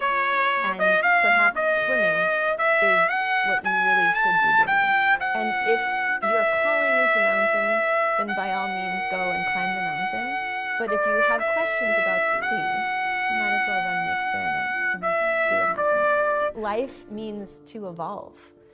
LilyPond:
\new Staff \with { instrumentName = "trumpet" } { \time 4/4 \tempo 4 = 116 cis''4. dis''8 f''4 dis''4~ | dis''4 e''4 fis''4 gis''4 | a''4 g''4 fis''2 | e''1 |
fis''1~ | fis''4 d''4 e''2 | fis''1~ | fis''4 e''4. d''4. | }